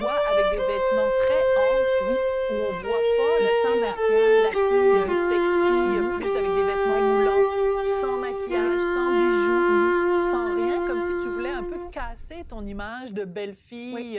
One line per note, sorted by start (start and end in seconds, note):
0.00 0.57 D5
0.57 2.83 C5
2.83 3.96 A#4
3.96 4.52 A4
4.53 5.07 G4
5.07 6.21 F4
6.22 8.49 G4
8.49 11.88 F4